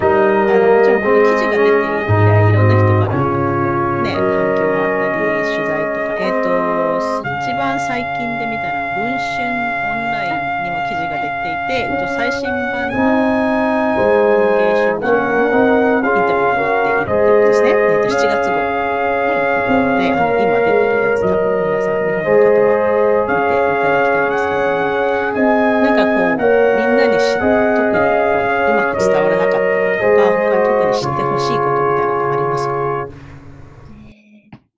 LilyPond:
<<
  \new Staff \with { instrumentName = "trumpet" } { \time 4/4 \tempo 4 = 58 dis''2. cis''4 | dis''2. f''4~ | f''1 | fis''8 gis''2 fis''4 f''8~ |
f''8 dis''4 f''2~ f''8~ | f''8 dis''2 f''4 fis''8~ | fis''8 gis''4 fis''4. f''4 | dis''2 cis''2 | }
  \new Staff \with { instrumentName = "horn" } { \time 4/4 ais'4 gis'4. fis'8 f'4 | ais'4 gis'2.~ | gis'1~ | gis'4. c''4 ais'4 gis'8 |
ais'8 c''4 cis''2~ cis''8~ | cis''4. c''4 cis''4.~ | cis''8 dis''4 cis''4 dis''4 cis''8~ | cis''4 c''4 gis'2 | }
  \new Staff \with { instrumentName = "trombone" } { \time 4/4 dis'8 ais8 c'8 cis'8 dis'8 c'8 cis'4~ | cis'2 c'4 cis'4~ | cis'1~ | cis'8 dis'2 cis'8 dis'8 f'8 |
fis'8 gis'2. ais'8~ | ais'4. gis'2~ gis'8~ | gis'4. ais'4 gis'4. | ais'4 gis'8 fis'8 f'2 | }
  \new Staff \with { instrumentName = "tuba" } { \time 4/4 g4 gis4 gis,4 cis4 | fis4 gis2 cis4~ | cis2.~ cis8 cis'8~ | cis'8 c'4 gis4 ais8 c'8 cis'8~ |
cis'8 gis4 cis'4. c'8 ais8 | gis8 fis4 gis4 cis'4.~ | cis'8 c'4 ais4 c'8 cis'4 | fis4 gis4 cis2 | }
>>